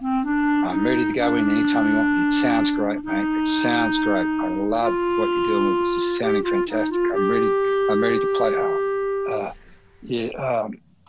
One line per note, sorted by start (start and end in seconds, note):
0.00 0.23 C4
0.23 0.68 D4
0.68 1.15 D#4
1.18 3.03 D4
3.03 4.79 D#4
4.81 6.21 F4
6.21 6.43 G4
6.43 6.66 F4
6.67 6.90 D#4
6.90 7.12 F4
7.12 9.47 G4